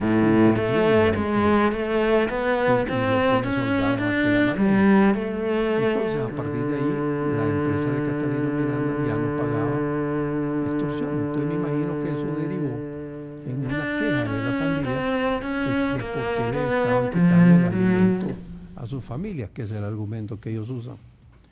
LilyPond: \new Staff \with { instrumentName = "cello" } { \time 4/4 \tempo 4 = 105 a,4 a4 gis4 a4 | b4 c'4 cis'4 d'4 | g4 a2 d4~ | d1~ |
d1~ | d1 | d'4 cis'4 c'4 cis'4 | ais4 b4 f4 fis4 | }